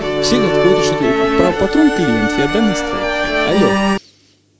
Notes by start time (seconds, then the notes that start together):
0.00 D3 F#4 A4 D5
0.99 A3 C#4 E5
1.52 D4 F#5
2.48 A#3 D5
3.01 G5
3.27 A3
3.50 G3 G4 A#5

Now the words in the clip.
Все от кого-то что-то... Про патрон клиент, феодальный строй. Алло.